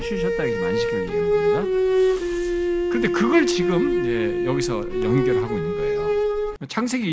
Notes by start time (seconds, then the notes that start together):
0.00 A#4
1.08 G#4
1.62 F#4
2.19 F4
4.90 F#4
5.46 G#4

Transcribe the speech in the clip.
쉬셨다 이렇게 안식을 얘기하는 겁니다. 그런데 그걸 지금 여기서 연결하고 있는 거예요. 창세기